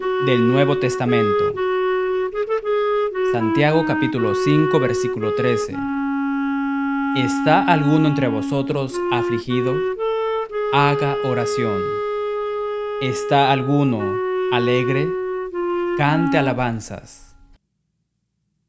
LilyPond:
\new Staff \with { instrumentName = "clarinet" } { \time 4/4 \tempo 4 = 116 fis'2 gis'4 fis'4~ | fis'8 gis'16 a'16 gis'4 fis'8 e'8 dis'4 | fis'2 gis'4 cis'4~ | cis'1~ |
cis'4~ cis'16 f'4 fis'4 a'8.~ | a'16 gis'2.~ gis'8.~ | gis'2. fis'4~ | fis'2 f'4 cis'4 | }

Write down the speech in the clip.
del Nuevo Testamento. Santiago capítulo 5 versículo 13. ¿Está alguno entre vosotros afligido? Haga oración. ¿Está alguno alegre? Cante alabanzas.